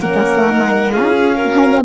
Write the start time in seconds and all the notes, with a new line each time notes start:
0.00 A#3 C#4 A#4 F#5
0.43 D#4
0.91 C#4 F4 G#4 F5
1.35 F#4 A#4